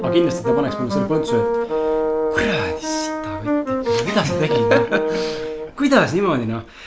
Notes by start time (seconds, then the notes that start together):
0.00 F3
0.43 A#3
0.66 G#3
0.88 G3
1.08 D#3
1.26 A#3
1.67 D#3
2.81 D#4
3.44 D4
3.64 C4
3.83 A#3
4.05 G#3
4.26 F3
4.46 A#3
4.87 D#3